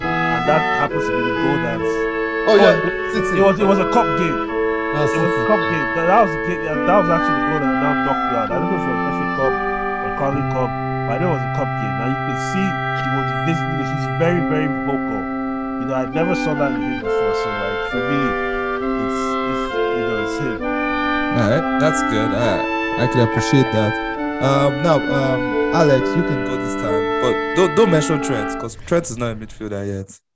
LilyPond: <<
  \new Staff \with { instrumentName = "oboe" } { \time 4/4 \tempo 4 = 67 e''4 b'4 cis''4. d''8 | e''4 cis''2~ cis''8 d''8~ | d''8 e''4 d''2 e''8~ | e''1~ |
e''2 g''8 f''16 g''16 f''4~ | f''4 e''4 f''4 g''4 | e''4 a''4 g''4 fis''4~ | fis''4 e''2. | }
  \new Staff \with { instrumentName = "oboe" } { \time 4/4 gis'8 a'8 b'8 gis'8 a'2 | b'4 a'2. | g'4. a'4 g'4.~ | g'1~ |
g'2. c''4 | d''4 c''2 d''4 | g'4 a'2. | b'2 a'4. g'8 | }
  \new Staff \with { instrumentName = "clarinet" } { \time 4/4 b4 e'2 fis'4 | e'2.~ e'8 d'8~ | d'8 c'8 b8 c'4 b4 c'8~ | c'1~ |
c'2 d'4 a'4 | g'2 f'8 e'8 d'4 | c'8 d'8 e'2 d'4~ | d'2. cis'4 | }
  \new Staff \with { instrumentName = "tuba" } { \time 4/4 e8 fis8 gis8 e8 a4 gis8 fis8 | gis4 a2~ a8 b8~ | b8 c'4 f4 g4 c8~ | c1 |
c'2 b4 a4 | b4 c'4 a4 b4 | c'4 cis'2 d'8 cis'8 | b8 a8 g4 a2 | }
>>